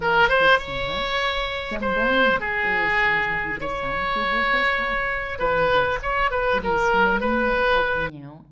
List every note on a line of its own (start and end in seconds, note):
0.01 0.28 A#4
0.28 0.58 C5
0.58 1.78 C#5
1.81 2.40 C5
2.40 3.60 G#4
3.60 5.38 C#5
5.38 5.98 B4
6.02 6.31 C#5
6.31 6.61 B4
6.63 7.20 A#4
7.20 8.10 B4